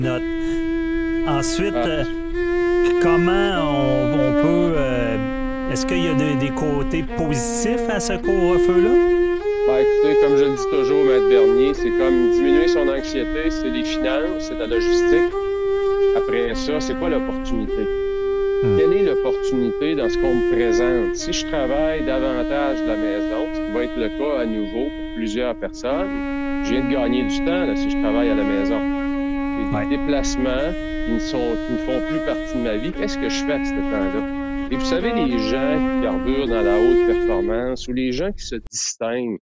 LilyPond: \new Staff \with { instrumentName = "viola" } { \time 4/4 \tempo 4 = 51 e'2 f'4 d'4 | c'2 ais4 f'4 | gis'4 g'4 f'4 dis'4~ | dis'8 f'8 g'4 c'4 g'4~ |
g'4 f'4 dis'2~ | dis'2 cis'2~ | cis'2 dis'2 | cis'4. c'16 ais16 c'4 f'4 | }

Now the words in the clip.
notes. Ensuite, ah. euh, comment on, peut. Euh, est-ce qu'il y a des côtés positifs à ce couvre-feu-là? Ben, écoutez, comme je le dis toujours, Maître Bernier, c'est comme diminuer son anxiété, c'est les finances, c'est la logistique. Après ça, c'est quoi l'opportunité? Hmm. Quelle est l'opportunité dans ce qu'on me présente? Si je travaille davantage de la maison, ce qui va être le cas à nouveau pour plusieurs personnes, je viens de gagner du temps là, si je travaille à la maison. J'ai des déplacements qui ne sont qui ne font plus partie de ma vie. Qu'est-ce que je fais avec ce temps-là? Et vous savez, les gens qui carburent dans la haute performance ou les gens qui se distinguent,